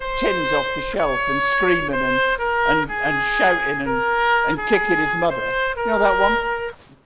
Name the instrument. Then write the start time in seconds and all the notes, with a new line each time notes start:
oboe
0.00 C5
0.97 C#5
1.91 C5
2.38 A#4
2.88 G#4
3.85 A#4
4.56 G#4
5.29 C5
5.76 A#4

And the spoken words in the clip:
tins off the shelf and screaming and, and, and shouting and, and kicking his mother. You know that one?